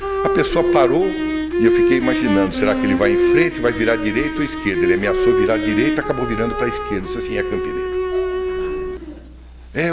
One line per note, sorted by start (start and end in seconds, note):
0.00 0.49 G4
0.49 0.99 F4
1.00 1.50 D#4
1.51 2.00 F4
2.00 2.23 D#4
2.23 2.48 D4
2.52 3.00 C4
3.00 3.50 F4
3.50 4.73 D#4
4.73 4.98 F4
5.03 5.49 F#4
5.49 5.99 D#4
6.00 7.00 G#4
7.04 8.97 F#4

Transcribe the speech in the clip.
a pessoa parou e eu fiquei imaginando: será que ele vai em frente, vai virar direita ou esquerda? Ele ameaçou virar direita, acabou virando para a esquerda. Isso assim é campineiro. É